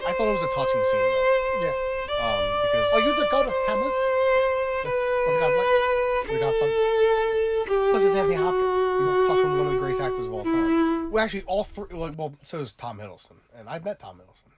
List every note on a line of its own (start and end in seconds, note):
0.00 2.08 C5
2.08 3.47 D5
3.48 4.85 C5
4.85 6.24 B4
6.27 7.66 A4
7.67 8.35 G4
8.35 10.43 F#4
10.43 11.12 E4